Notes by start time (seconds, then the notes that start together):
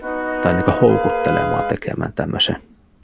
0.00 B3 D#4 F#4 D#5
0.86 A#3 G#4 B4 F5
1.29 G#3